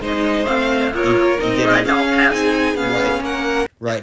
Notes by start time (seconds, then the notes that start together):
0.00 G#3 D#4 C5 D#5
0.46 A3 C4 F5
0.93 A#3 F4 A#4 C#5
1.38 C4 D#4 D#5
1.61 G#4
1.85 C#4 F5
2.30 C4 D#4 G#5
2.74 B3 C#4 F5
3.20 A#3 A#4 F#5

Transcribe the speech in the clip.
or to the left. Yeah, I He- he did Ryan have a- Nall passing. Right, right.